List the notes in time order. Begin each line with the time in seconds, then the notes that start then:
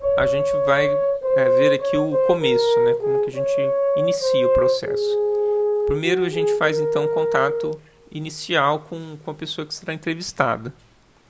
0.00 C#5
1.21 C5
1.78 C#5
2.11 C5
2.40 A#4
2.99 G#4
3.33 C#5
4.20 C5
4.82 G#4
6.02 F#4
6.32 G#4
6.61 A#4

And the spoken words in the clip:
a gente vai é, ver aqui o começo, né? como que a gente inicia o processo. Primeiro a gente faz então contato inicial com, com a pessoa que será entrevistada.